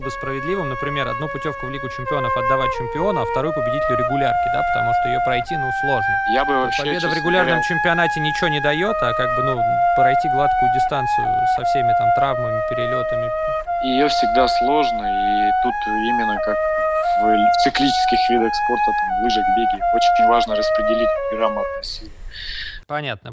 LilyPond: \new Staff \with { instrumentName = "flute" } { \time 4/4 \tempo 4 = 88 cis''2. c''4 | ais'4 dis''4 f''2 | g''2 gis''2~ | gis''4 dis''4 f''4 fis''4 |
gis''8 fis''8 f''4 dis''2 | f''2 fis''4 gis''4 | dis''4 f''4 fis''4 gis''4 | fis''4 f''4 dis''4 cis''4 | }